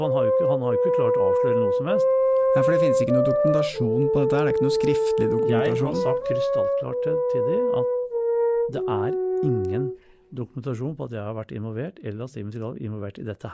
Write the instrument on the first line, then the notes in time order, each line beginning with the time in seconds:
horn
0.00 C5
0.60 B4
1.85 C5
3.08 D5
3.73 A4
5.91 B4
6.21 C#5
6.86 B4
8.11 A#4
8.72 F#4